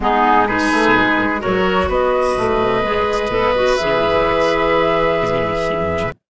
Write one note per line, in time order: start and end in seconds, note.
0.00 0.71 G#3
0.00 0.46 B3
0.00 0.48 D#4
0.00 0.46 G#4
0.46 1.39 D#4
0.46 1.41 G#4
0.46 1.41 B4
0.71 0.94 A3
0.94 1.42 G#3
1.39 2.80 F#4
1.39 1.88 A#4
1.39 1.89 C#5
1.46 1.88 F#3
1.88 2.35 B3
1.88 6.12 B4
1.88 3.76 D#5
2.37 2.83 A3
2.83 3.29 G#3
2.83 3.30 G#4
3.29 3.76 B3
3.29 3.54 A4
3.55 3.78 F#4
3.76 6.12 E3
3.76 6.12 G#4
3.76 6.12 E5